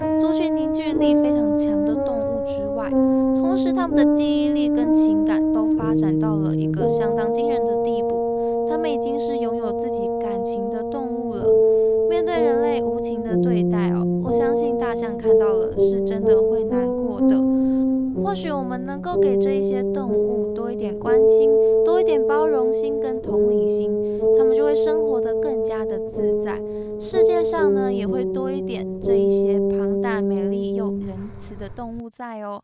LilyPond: \new Staff \with { instrumentName = "tuba" } { \time 4/4 \tempo 4 = 62 dis'4 d'4 cis'4 c'4 | d'4 dis'4 dis4 ais4~ | ais2.~ ais8. a16~ | a8. ais4 f4 ais4 a16~ |
a16 g8 a8 b8 c'4 fis4 g16~ | g8. gis4 a2~ a16 | gis4 a2 gis4 | a8 g8 fis4 g2 | }